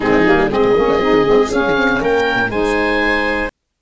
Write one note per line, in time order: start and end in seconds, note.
0.00 0.25 G#3
0.00 0.26 C4
0.00 0.49 D#4
0.00 0.49 G#4
0.25 0.50 G3
0.25 0.50 A#3
0.50 0.76 G#3
0.50 0.75 C4
0.50 2.00 G#4
0.50 1.52 D#5
0.76 1.00 A#3
0.76 1.01 C#4
1.00 1.23 C4
1.00 1.25 D#4
1.23 1.48 G#3
1.23 1.50 C4
1.50 2.50 C#4
1.50 1.75 C#4
1.50 2.02 F5
1.75 2.00 C4
2.00 2.49 A#3
2.00 2.50 A#4
2.00 2.50 G5
2.49 3.49 G#3
2.49 3.49 D#4
2.49 3.49 C5
2.49 3.49 G#5